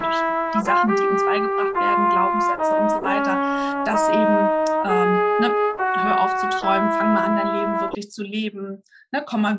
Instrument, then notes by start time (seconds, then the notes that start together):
trombone
0.00 E4
0.66 F4
0.88 G4
1.75 F4
2.58 D#4
3.04 C#4
3.92 D#4
4.88 G#4
5.78 F#4
6.62 E4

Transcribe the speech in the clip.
durch die Sachen, die uns beigebracht werden, Glaubenssätze und so weiter, dass eben, ähm, ne, hör auf zu träumen, fang mal an, dein Leben wirklich zu leben, ne, komm mal